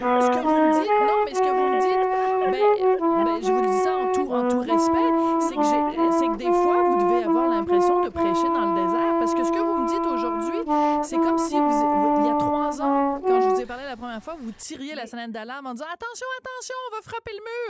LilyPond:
\new Staff \with { instrumentName = "saxophone" } { \time 4/4 \tempo 4 = 141 b4 dis'4 gis'4 fis'4~ | fis'2 gis'8 fis'8 e'4 | fis'2 b4 e'4~ | e'4 d'4 e'4 f'4~ |
f'4 e'4 f'4 e'4~ | e'1~ | e'4 d'4 e'4 d'4~ | d'2 cis'4 fis'4 | }